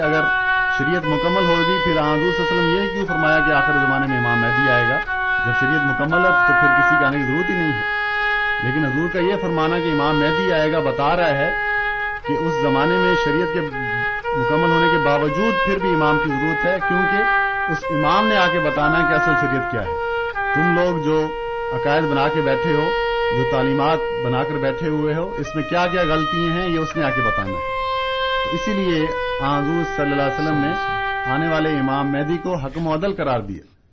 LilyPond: \new Staff \with { instrumentName = "oboe" } { \time 4/4 \tempo 4 = 59 fis'4 b'4 ais'4 fis'4 | gis'4 fis'4 f'4 gis'4~ | gis'4 ais'2 gis'4 | ais'4. gis'8 ais'4 c''8 ais'8 |
gis'8 g'4 c''4 f'4 ais'8 | g'8 ais'2.~ ais'8~ | ais'4 dis''4. d''8 c''4~ | c''8 b'8 g'2. | }